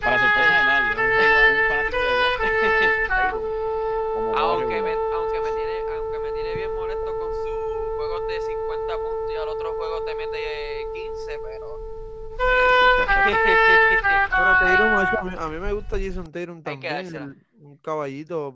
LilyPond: \new Staff \with { instrumentName = "oboe" } { \time 4/4 \tempo 4 = 126 gis'2 a'2 | b'4 a'4. fis'8 a'4~ | a'1~ | a'1~ |
a'1~ | a'1~ | a'2 b'4. g'8 | a'4. g'8 fis'2 | }